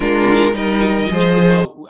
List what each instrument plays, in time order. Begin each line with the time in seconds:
0.00 cello G#3, viola D4, violin F4 A#4
0.52 cello G3, viola D#4, violin A#4 D#5
1.10 cello F3, viola G#4, violin C5